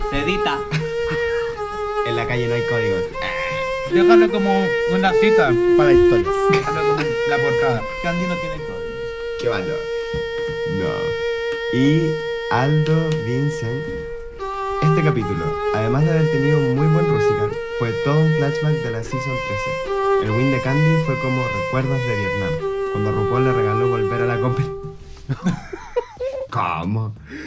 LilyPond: \new Staff \with { instrumentName = "viola" } { \time 4/4 \tempo 4 = 77 gis'4 ais'4 gis'4 ais'4 | c''4 f'8 ais'4 a'8 f'4 | g'8 gis'8 ais'4 c''4 ais'4~ | ais'1~ |
ais'2~ ais'8 g'4 gis'8~ | gis'8 ais'4 gis'4 ais'4.~ | ais'8 c''4 g'8 c''8 b'8 c''4 | b'4 g'2. | }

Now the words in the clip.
Sedita. En la calle no hay códigos. Eh. Déjalo como una cita. Para las historias. Déjalo como la portada. Candy no tiene códigos. ¡Qué valor! No. Y Aldo Vincent. Este capítulo, además de haber tenido un muy buen Rusical, fue todo un flashback de la Season 13. El win de Candy fue como recuerdos de Vietnam, cuando RuPaul le regaló volver a la competencia. ¿Cómo?